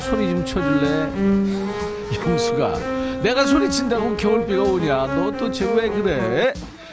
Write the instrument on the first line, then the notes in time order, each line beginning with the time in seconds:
double bass
0.00 C4
0.56 C#4
1.13 G3
1.65 G#3
2.23 A#3
2.80 C4
3.34 C#4
3.95 G#3
4.21 A#3
4.49 C4
4.77 G#3
5.05 C#4
5.33 C4
5.59 A#3
5.90 G#3
6.17 F#3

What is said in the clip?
소리 좀 쳐줄래? 영수가. 내가 소리친다고 겨울비가 오냐? 너 도대체 왜 그래?